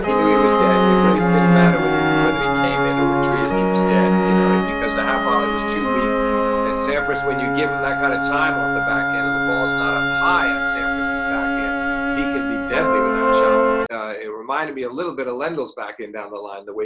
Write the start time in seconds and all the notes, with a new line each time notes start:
0.00 G#3 C4 G#4 D#5
0.58 F#3
1.17 F3 C#4 F5
1.74 D#3 F#4
2.33 C#3 G#4
2.93 F4
3.49 F#3 A#4 D#5
4.62 G#3 G#4
5.80 C4
6.94 C#3 C#4 F5
10.40 C#4
12.70 A3 C4 C5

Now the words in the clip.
He knew he was dead. It really didn't matter whether he, whether he came in or retreated. He was dead. You know, because the half volley was too weak. And Sampras, when you give him that kind of time off the backhand and the ball's not up high on Sampras's backhand, he can be deadly with that shot. Uh, it reminded me a little bit of Lendl's backhand down the line, the way